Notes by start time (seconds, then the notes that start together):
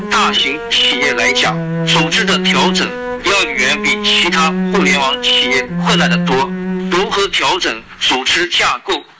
0.00 G#3
0.38 A#3
0.74 B3
1.44 E3
2.12 F#3
2.85 B3
3.21 A#3
3.55 G#3
4.27 F#3
4.97 B3
5.69 F3
6.37 F#3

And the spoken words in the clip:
大型企业来讲，组织的调整要远比其他互联网企业困难得多。如何调整组织架构？